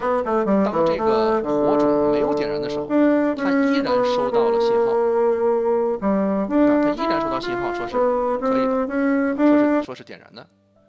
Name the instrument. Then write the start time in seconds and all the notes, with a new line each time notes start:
bassoon
0.00 B3
0.25 A3
0.45 G3
0.71 E3
0.97 A3
1.42 D3
2.88 D4
3.36 C#4
3.85 B3
4.30 A#3
6.00 G3
6.48 D4
6.97 E4
7.42 F4
7.91 B3
8.40 C4
8.87 C#4
9.36 D4